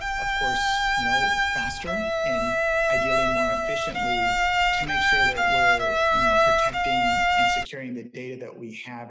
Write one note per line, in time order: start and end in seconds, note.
0.00 1.85 G5
1.86 3.94 E5
3.94 4.86 F5
4.87 5.33 G5
5.36 5.79 F5
5.79 6.72 E5
6.73 7.65 F5